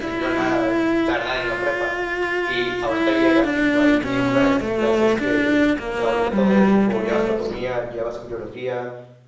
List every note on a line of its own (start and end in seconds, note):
0.00 1.14 E4
1.14 2.87 F4
2.87 3.44 E4
3.44 4.01 D4
4.03 4.60 C#4
4.60 5.18 A3
5.19 5.76 D4
5.78 6.31 A#3
6.31 6.89 G3
6.92 7.50 A3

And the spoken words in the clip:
sirvió nada, la verdad, en la prepa. Y ahorita llegas y no hay ni una de esas clases que, o sea, ahorita todo es tipo, llevas anatomía, llevas biología,